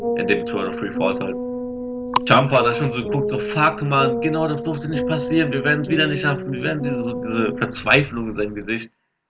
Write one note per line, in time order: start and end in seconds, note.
0.00 0.93 A#3
0.93 2.55 B3
2.55 3.02 A#3
3.03 3.96 G#3
3.96 4.90 A#3
4.93 5.86 B3
5.86 6.79 F#3
6.79 7.73 B3